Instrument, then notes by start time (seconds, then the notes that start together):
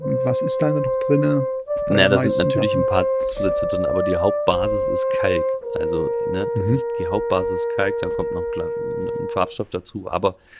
horn
0.00 C5
1.66 D5
2.23 C5
3.36 D5
4.48 C5
5.62 A#4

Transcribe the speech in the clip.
Was ist da noch drinne? Naja, da sind natürlich ein paar Zusätze drin, aber die Hauptbasis ist Kalk. Also, ne, das mhm. ist die Hauptbasis Kalk, da kommt noch ein Farbstoff dazu, aber